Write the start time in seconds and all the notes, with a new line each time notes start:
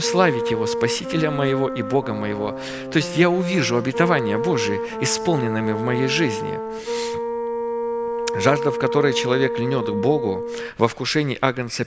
0.00 A#3
1.02 C4
1.99 C3
2.97 F3
3.91 A#3
4.89 A3
6.84 A#3